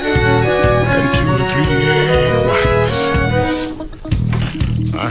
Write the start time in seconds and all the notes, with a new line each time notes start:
0.00 D4 F#4 A4 F#5
0.22 C#4
0.41 B3 D5 G#5
0.85 C#4 F4 C#5
1.25 F#3 F#4 A#5
1.66 A#4 F#5
2.05 B3 B4 D#5
2.28 A#3
2.46 G#3 G#4 E5
2.87 A#3 C#4 C#5 F#5
3.29 B3 D#4 B4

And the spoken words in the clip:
and two or three egg whites. A